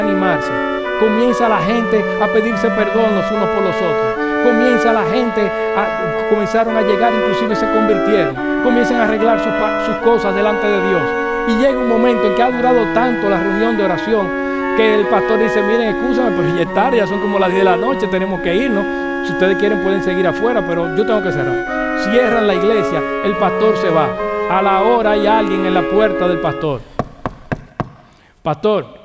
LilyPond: <<
  \new Staff \with { instrumentName = "clarinet" } { \time 4/4 \tempo 4 = 72 d''2. e''4~ | e''4 fis''4 e''2 | d''4 e''4 fis''4 e''4 | fis''2 dis''4 gis''4~ |
gis''4. a''8 gis''2 | ais''2 gis''2~ | gis''4 fis''2 e''8 dis''8~ | dis''2 cis''2 | }
  \new Staff \with { instrumentName = "trumpet" } { \time 4/4 a'4 b'8 cis''8 d''2 | cis''4 d''4 cis''2 | b'4 a'8 g'8 fis'4 b'4 | cis''2 b'2~ |
b'4 cis''4 dis''4 cis''4~ | cis''1~ | cis''2 dis''4 cis''4~ | cis''4 c''4 gis'2 | }
  \new Staff \with { instrumentName = "viola" } { \time 4/4 fis'2 a'4 b'4 | a'1 | fis'4 e'4 d'2 | cis'2 fis'4 e'4~ |
e'4 fis'2 f'4 | fis'2 f'2~ | f'4 fis'8 f'8 dis'8 gis'4. | a'4 gis'8 fis'8 e'2 | }
  \new Staff \with { instrumentName = "bassoon" } { \time 4/4 d'8 cis'8 b4 fis4 g4 | a4 d'4 a2 | b4 cis'4 d'4 gis4 | ais2 b4 e4 |
e'8 dis'8 cis'4 b4 cis'4 | fis8 gis8 ais8 fis8 cis'2~ | cis'2 c'4 cis'4 | fis4 gis4 cis'4 cis4 | }
>>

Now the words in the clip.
animarse, comienza la gente a pedirse perdón los unos por los otros, comienza la gente, a, comenzaron a llegar, inclusive se convirtieron, comienzan a arreglar sus, sus cosas delante de Dios. Y llega un momento en que ha durado tanto la reunión de oración que el pastor dice, miren, escúchame, pero ya es tarde, ya son como las 10 de la noche, tenemos que irnos. Si ustedes quieren pueden seguir afuera, pero yo tengo que cerrar. Cierran la iglesia, el pastor se va. A la hora hay alguien en la puerta del pastor. Pastor,